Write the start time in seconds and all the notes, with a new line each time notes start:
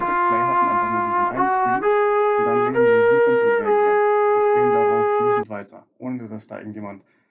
0.00 F4
1.36 F#4
1.81 G#4
2.74 A#4
3.64 G#4